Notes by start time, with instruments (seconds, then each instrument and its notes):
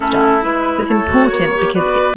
0.00 bassoon A3, clarinet C#4, oboe E4, flute A4
0.41 bassoon G#3, clarinet E4, flute B4
0.87 bassoon A3, oboe A4, flute C#5
1.06 clarinet F#4
1.29 bassoon A#3, oboe C#5
1.54 clarinet G4
1.74 bassoon B3, clarinet F#4, oboe B4, flute D5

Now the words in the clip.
staff. So it's important because it's